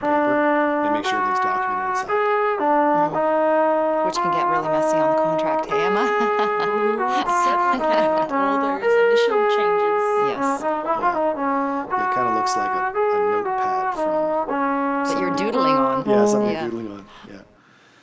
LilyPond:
\new Staff \with { instrumentName = "trombone" } { \time 4/4 \tempo 4 = 116 d'2 fis'2 | gis'4 d'4 dis'2 | f'4 dis'2 gis'4~ | gis'4. fis'8 f'4 dis'4 |
cis'4 ais'4 gis'2 | cis'8 dis'8 e'16 f'16 dis'8 cis'4 fis'4~ | fis'4 gis'4 fis'4 dis'4 | cis'2 c'4 gis4 | }